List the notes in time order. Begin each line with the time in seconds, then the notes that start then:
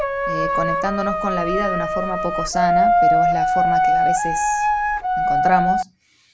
0.00 C#5
0.82 D#5
2.52 F5
3.33 F#5
4.16 G#5
5.01 F#5